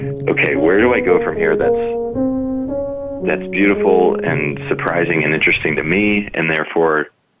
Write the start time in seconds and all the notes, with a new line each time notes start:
0.00 C#3
0.52 C#4
0.82 B3
1.07 A#3
1.34 G#3
1.60 A#3
2.14 C4
2.68 C#4
3.20 F#3
3.73 G#3
4.26 C#3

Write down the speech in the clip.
okay, where do I go from here? That's that's beautiful and surprising and interesting to me and therefore